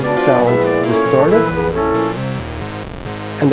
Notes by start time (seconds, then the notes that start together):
0.00 B3 D4 F#4 D5
0.45 G#3 B3 E4 E5
0.65 D5
0.89 A3 C#4 C#5
1.09 A4
1.17 D4
1.30 E3 E4 B4
1.51 B3 G#4
1.72 A3 C#4 E4 A4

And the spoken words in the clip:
sound distorted and